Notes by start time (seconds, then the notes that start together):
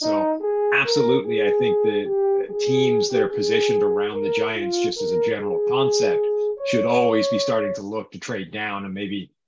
0.01 D#4
0.40 G#4
0.85 A#4
1.23 G#4
2.05 G4
2.48 G#4
3.09 G4
3.28 G#4
4.12 A#4
4.54 F4
4.96 A#4
5.37 G#4
6.57 C#5